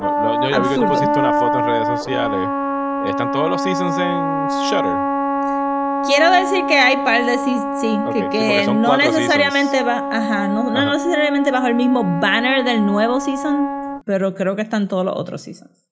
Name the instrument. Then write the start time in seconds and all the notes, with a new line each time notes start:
trombone
0.00 D4
0.52 C#4
0.79 D4
2.06 C#4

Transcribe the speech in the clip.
No, lo- yo, yo vi que tú pusiste una foto en redes sociales. ¿Están todos los seasons en Shutter? Quiero decir que hay par de sí, que, sí, no necesariamente va, ajá, no, no Ajá. necesariamente bajo el mismo banner del nuevo season, pero creo que están todos los otros seasons.